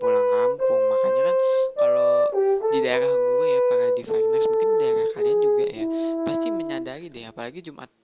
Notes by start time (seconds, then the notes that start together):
0.00 B4
0.59 C5
1.76 D5
2.32 G4
2.61 A4
2.90 B4
4.06 A4
5.16 G#4
5.76 E4